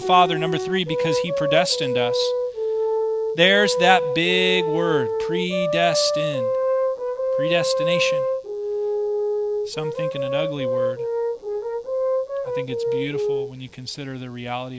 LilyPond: \new Staff \with { instrumentName = "horn" } { \time 4/4 \tempo 4 = 142 fis'2 b'4 cis''4 | b'2 a'2 | b'2 a'2~ | a'4 d''2 c''4~ |
c''8 b'8 c''2. | gis'2. ais'8 c''8 | cis''4 c''4 ais'4 gis'8 ais'8 | c''4 cis''8 b'8 ais'4 gis'4 | }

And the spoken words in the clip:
Father, number three, because He predestined us. There's that big word, predestined, predestination. Some think an ugly word. I think it's beautiful when you consider the reality